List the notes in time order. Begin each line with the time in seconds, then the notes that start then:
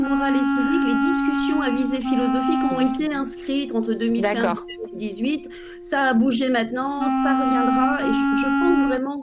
0.00 C#4
2.00 C4
3.00 F4
6.98 C4
7.97 C#4